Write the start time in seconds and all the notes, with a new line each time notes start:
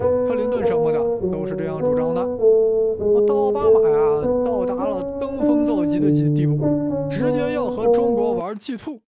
0.00 B3
0.61 A#3
1.21 F#3
1.79 B3
2.38 A3
2.99 G#3
3.61 A3
4.22 B3
4.78 C#4
5.39 D4
5.98 D3
6.61 D4
6.89 C#4
7.20 B3
7.82 A#3